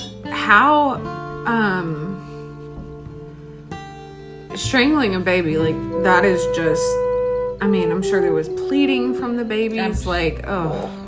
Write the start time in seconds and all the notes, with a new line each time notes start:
0.00 A4
5.90 B4
7.60 A4
8.00 G4
8.44 F#4